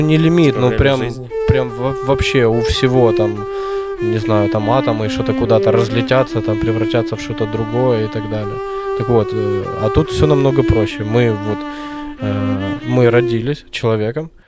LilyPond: \new Staff \with { instrumentName = "viola" } { \time 4/4 \tempo 4 = 143 g'2. a'4 | g'2 a'8 g'8 f'4 | g'4. f'8 e'4 d'4 | c'4 g4 c'8 d'8 e'4~ |
e'4 d'2. | g'2 fis'4 g'4 | fis'4 e'4 d'2~ | d'4 c'4 d'8 dis'8 f'4 | }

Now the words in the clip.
не лимит, ну, прям, жизни. прям во- вообще у всего там, не знаю, там атомы что-то куда-то разлетятся, там превратятся в что-то другое и так далее. Так вот, э, а тут все намного проще. Мы вот, э, мы родились человеком,